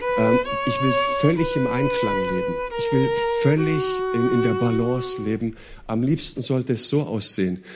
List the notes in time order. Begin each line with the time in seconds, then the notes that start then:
0.00 B4
0.45 C#5
1.36 B4
2.69 A#4
3.56 F#4